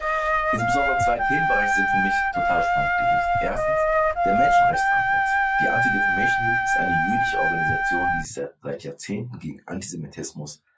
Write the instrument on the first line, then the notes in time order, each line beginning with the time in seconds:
flute
0.00 D#5
0.58 F5
1.18 G5
2.33 F5
3.54 D#5
4.14 F5
4.72 G5